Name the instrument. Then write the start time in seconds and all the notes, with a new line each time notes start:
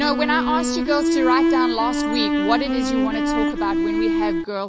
viola
0.00 B3
0.86 E4
1.78 D4
2.64 C4
3.10 D4
3.55 E4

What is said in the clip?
know, when I asked you girls to write down last week what it is you want to talk about when we have girl